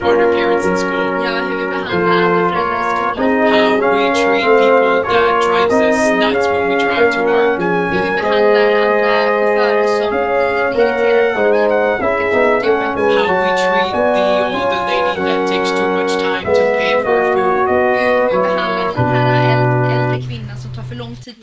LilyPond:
<<
  \new Staff \with { instrumentName = "trumpet" } { \time 4/4 \tempo 4 = 95 ais'2. c''4 | cis''4 dis''4 f''2 | cis''4 dis''4 f''4. fis''8 | gis''4 dis''2. |
f''4 fis''4~ fis''16 gis''16 fis''8 e''4 | fis''8 gis''8 a''4 gis''2 | fis''2 e''4 dis''8 cis''8 | dis''4 cis''4 b'2 | }
  \new Staff \with { instrumentName = "horn" } { \time 4/4 f'4 ais'2 a'4 | ais'4 gis'4. ais'8 c''4 | ais'4. gis'4. ais'4 | gis'8 ais'8 c''2. |
cis''2 c''4 gis'4 | a'8 b'8 cis''4 d''4 cis''8 b'8 | ais'2 b'4 fis'4~ | fis'8 b'4 ais'8 fis'2 | }
  \new Staff \with { instrumentName = "trombone" } { \time 4/4 cis'2. f'4~ | f'4 dis'4 cis'4 c'4 | f'4 dis'4 cis'2~ | cis'4 gis'2.~ |
gis'4 ais'4 dis'4 e'8 dis'8 | cis'4 fis'2 f'4 | cis'2 b4 fis'4~ | fis'4 e'4 d'2 | }
  \new Staff \with { instrumentName = "tuba" } { \time 4/4 ais4 fis2 f4 | ais4 c'4 cis'4 a4 | ais4 c'4 cis'4 ais4 | f8 fis8 gis2. |
cis'4 ais4 gis4 cis'8 b8 | a8 gis8 fis4 b4 cis'4 | fis2 gis4 ais4 | b4 fis4 b,2 | }
>>